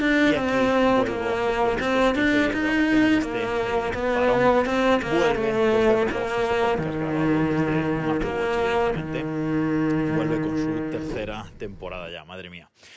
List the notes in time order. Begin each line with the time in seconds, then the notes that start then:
0.00 D4
0.34 C4
1.06 A#3
1.80 C4
2.15 D4
2.53 D#4
3.21 A#3
3.94 B3
4.65 C4
5.01 A#3
5.35 A3
6.11 A#3
6.78 D#3
8.22 A#3
8.95 D#3